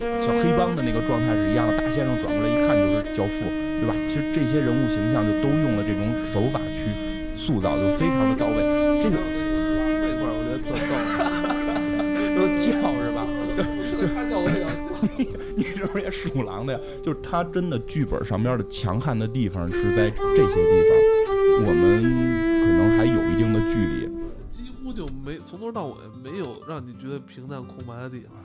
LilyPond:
\new Staff \with { instrumentName = "viola" } { \time 4/4 \tempo 4 = 79 ais4 dis'2 d'4 | dis'1~ | dis'2 d'8 c'8 d'4 | dis'2 d'2~ |
d'1 | g'1~ | g'2 f'8 g'8 a'4 | g'8 f'8 e'2. | }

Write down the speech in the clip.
小黑帮的那个状态是一样的。大先生转过来一看就是教父，对吧？其实这些人物形象就都用了这种手法去。塑造就非常的到位，这个那个狼那块儿我觉得特逗，都叫是吧？是，他叫我也要叫。你你是不是也属狼的呀？就是他真的剧本上边的强悍的地方是在这些地方，我们可能还有一定的距离。乎就没从头到尾没有让你觉得平淡空白的地方。